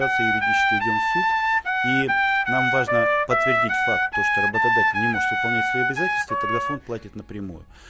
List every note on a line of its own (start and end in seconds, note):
0.00 0.41 F#5
0.41 0.80 G5
0.80 1.62 A5
1.64 2.05 F#5
2.07 2.45 G5
2.45 2.86 F#5
2.87 3.28 D5
3.29 3.68 E5
3.68 4.09 F#5
4.11 4.52 G#5
4.53 4.93 A5
4.93 5.14 G#5
5.14 5.94 F#5
5.94 6.25 G#5
6.28 6.80 C#5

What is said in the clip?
юридически идем в суд. И нам важно подтвердить факт, то, что работодатель не может выполнять свои обязательства, и тогда фонд платит напрямую.